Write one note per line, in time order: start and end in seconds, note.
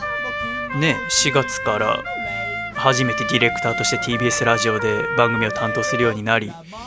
0.00 0.68 D5
0.69 2.04 C5
2.04 2.72 F5
2.74 3.39 D5
3.39 4.08 F5
4.11 4.79 D5
4.79 5.47 A#4
5.47 6.12 D5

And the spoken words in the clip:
ね4月から 初めてディレクターとして TBS ラジオで番組を担当するようになり